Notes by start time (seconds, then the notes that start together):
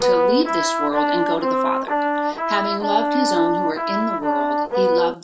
0.00 B3
0.45 E4
0.92 D4
1.40 C4
1.88 D4
2.36 E4
2.81 D4
3.76 E4
4.22 D4
4.71 B3